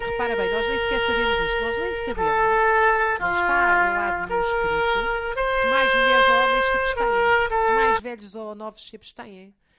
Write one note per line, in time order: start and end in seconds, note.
0.00 2.14 A#4
2.16 3.19 A4
3.19 4.26 F4
4.29 5.36 A#4
5.36 6.95 C5
6.95 7.49 A#4
7.50 8.00 A4